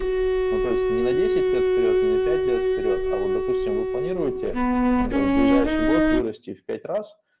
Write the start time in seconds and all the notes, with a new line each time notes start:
0.00 F#4
4.53 B3
5.11 C#4
5.66 D#4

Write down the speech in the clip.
Ну, то есть не на 10 лет вперед, не на 5 лет вперед, а вот, допустим, вы планируете э, в ближайший год вырасти в 5 раз